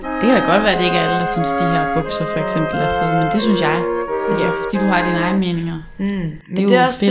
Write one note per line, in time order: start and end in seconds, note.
0.00 0.67 C4
0.00 0.68 D#4
0.00 0.70 D#5
0.00 0.68 G#5
0.68 1.35 G#3
0.68 2.71 G#4
0.68 1.37 C5
0.68 1.35 F#5
1.35 2.02 C#4
1.35 2.03 C#5
1.35 2.02 F5
2.03 2.35 G#3
2.03 4.05 C5
2.03 2.72 D#5
2.35 2.69 F#3
2.72 3.39 F3
2.72 3.41 A4
2.72 3.37 F5
3.37 4.06 A#3
3.37 4.07 F4
3.37 4.71 C#5
4.05 4.73 D#3
4.05 4.73 G4
4.05 4.73 A#4
4.73 5.41 G#3
4.73 5.40 D#4
4.73 5.40 G#4
4.73 5.40 C5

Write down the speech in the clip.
det kan da godt være, at det ikke er alle, der synes, de her bukser for eksempel er fede, men det synes jeg. Altså, Ja. fordi du har dine egne meninger. Mm, men Det er det er også fedt.